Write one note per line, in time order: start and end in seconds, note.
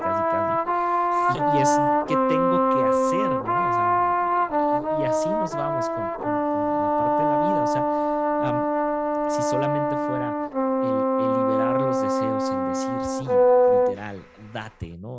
0.00 0.66 E4
0.66 1.35 F4
1.36 2.05 D4
2.06 3.44 C4
3.46 4.50 F4
4.50 4.81 D4
4.81 5.50 D#4
5.50 6.19 E4
6.22 10.51 D4
10.51 13.25 C4
13.25 13.94 B3